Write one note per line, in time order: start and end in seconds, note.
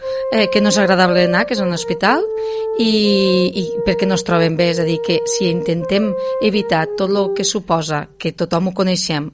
0.00 1.00 C5
1.01 1.51 D5
1.53 1.75 C5
1.75 2.00 A#4
2.04 3.02 A4
3.02 3.52 C5
3.52 4.26 A#4
4.26 4.51 A4
4.55 5.79 A#4
5.79 5.91 C5
5.91 6.02 D5
6.02 6.52 C5
6.52 6.77 A#4
6.78 7.02 G#4
7.02 7.52 G4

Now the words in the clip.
eh, que no és agradable anar, que és un hospital, i, i perquè no es troben bé. És a dir, que si intentem evitar tot el que suposa, que tothom ho coneixem,